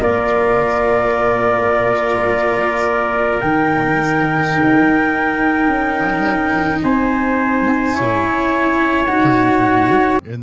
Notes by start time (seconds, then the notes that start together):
0.00 A#3 F4 A#4 D5
3.40 D#3 D#4 G5
4.55 D#4
5.67 C#4
6.83 C4 C5 G#5
7.93 C#4 E4 C#5
9.05 D#4 F#4 F#5